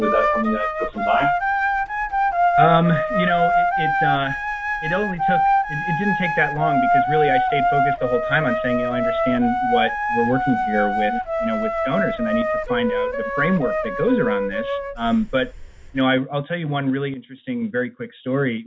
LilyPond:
\new Staff \with { instrumentName = "flute" } { \time 4/4 \tempo 4 = 128 d''4 dis''4 f''4 g''4 | gis''8 g''8 f''4 dis''4 f''4 | g''4 gis''2 g''4 | gis''2 f''4 fis''4 |
f''4 dis''2 e''4 | fis''4 gis''4 fis''2 | e''2 dis''4 b'4 | cis''4 dis''8 cis''8 b'4 cis''4 | }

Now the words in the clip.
Was that something that took some time? Um, you know, it it uh, it only took it, it, didn't take that long because really I stayed focused the whole time on saying, you know, I understand what we're working here with, you know, with donors, and I need to find out the framework that goes around this. Um, but you know, I, will tell you one really interesting, very quick story.